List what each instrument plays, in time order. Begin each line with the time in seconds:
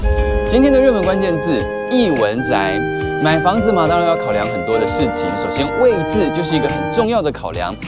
0.00 tuba G#3, trombone D#4, horn C5, trumpet G#5
2.36 tuba D#3, horn G4, trumpet G5
3.52 tuba G#3, horn C5, trumpet F5
4.71 tuba A#3, trombone D4, horn A#4
5.87 tuba D#3, trombone D#4, trumpet G5
6.51 trombone D4